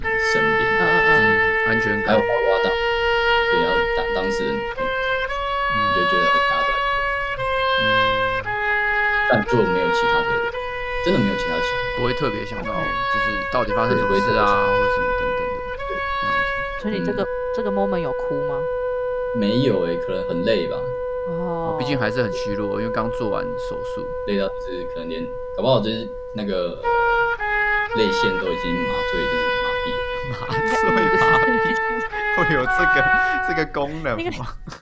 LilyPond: \new Staff \with { instrumentName = "oboe" } { \time 4/4 \tempo 4 = 57 a'2 ais'2~ | ais'8 c''8 cis''2 c''4 | gis'4 ais'4 b'2 | cis''4 b'2 cis''4 |
b'1~ | b'1~ | b'4. ais'8 gis'8 ais'8 b'4~ | b'4 a'4. gis'8 fis'4 | }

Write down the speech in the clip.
身边，嗯嗯安全感。还有，包括当对，还有当当时的女朋友这样子，嗯。就觉得呃大家都在这里这样，嗯，但就没有其他的，真的没有其他的想法。不。会特别想到就是到底发生什么事啊，或者什么等等的，对，那样子。所以你这个、嗯。这个 moment 有哭吗？没有诶、可能很累吧，哦。哦，毕竟还是很虚弱，因为刚做完手术。累到就是可能连搞不好就是那个泪腺都已经麻醉，就是麻痹了。麻醉麻痹会有这个这个功能那个吗？